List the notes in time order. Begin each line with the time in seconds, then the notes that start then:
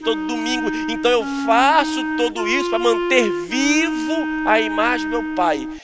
0.00 D#4
1.17 C#4
1.73 D#4
2.34 F4
3.47 D#4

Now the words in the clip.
todo domingo. Então eu faço tudo isso para manter vivo a imagem do meu pai.